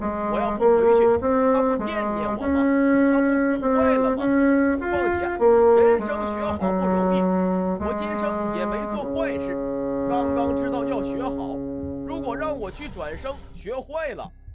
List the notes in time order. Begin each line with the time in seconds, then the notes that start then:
0.00 G#3
0.59 A#3
1.20 C4
1.78 G#3
2.38 C#4
3.61 C4
4.17 C#4
4.80 F4
5.38 A#3
5.98 G#3
6.59 F#3
7.79 G#3
8.99 C#3